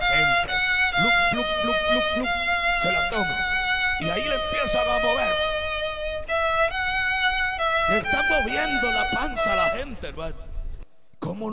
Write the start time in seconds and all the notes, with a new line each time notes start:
0.00 F5
0.48 F#5
0.92 F5
1.33 D#5
2.23 F5
3.13 F#5
4.01 D#5
6.28 E5
6.70 F#5
7.58 E5
8.04 G5
8.47 F#5
9.35 E5